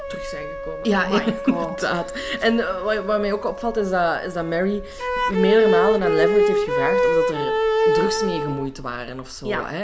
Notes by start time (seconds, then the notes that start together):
0.00 C#5
4.99 B4
5.34 A4
6.01 G#4
6.67 B4
7.33 A4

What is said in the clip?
terug zijn gekomen. Ja, Oh inderdaad. En eh, wat, wat mij ook opvalt, is dat, is dat Mary meerdere malen aan Leverett heeft gevraagd of dat er drugs mee gemoeid waren of zo. Ja. Hè?